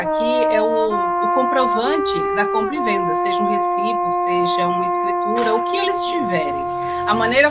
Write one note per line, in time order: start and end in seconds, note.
0.00 0.89 D#4
0.89 1.81 F4
1.83 2.74 G4
2.74 7.35 F4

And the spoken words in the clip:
aqui é o, o comprovante da compra e venda, seja um recibo, seja uma escritura, o que eles tiverem. A maneira